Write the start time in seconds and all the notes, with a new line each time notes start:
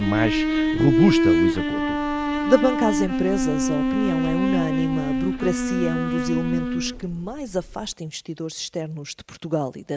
0.00 D#4
0.77 E4
1.56 D4
3.07 C4
5.39 B3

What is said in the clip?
mais robusta, Luísa Couto. Da banca às empresas, a opinião é unânime. A burocracia é um dos elementos que mais afasta investidores externos de Portugal e da